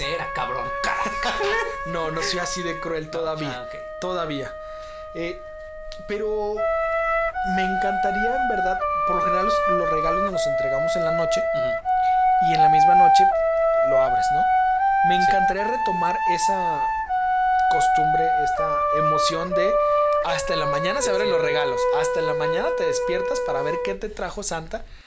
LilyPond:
\new Staff \with { instrumentName = "flute" } { \time 4/4 \tempo 4 = 80 cis''1 | dis''1~ | dis''8. e''4 fis''2 d''16~ | d''4.~ d''16 e''2 fis''16~ |
fis''8. g''4 e''4 fis''4 g''16~ | g''8. a''2 fis''4~ fis''16~ | fis''8. d''4 cis''16 d''4 cis''4 | b'1 | }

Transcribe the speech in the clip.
era, cabrón. Caraca. No, no soy así de cruel todavía. Ah. Todavía. Eh, pero me encantaría, en verdad, por lo general los, los regalos nos los entregamos en la noche y en la misma noche lo abres, ¿no? Me encantaría retomar esa costumbre, esta emoción de hasta la mañana se abren los regalos, hasta la mañana te despiertas para ver qué te trajo Santa,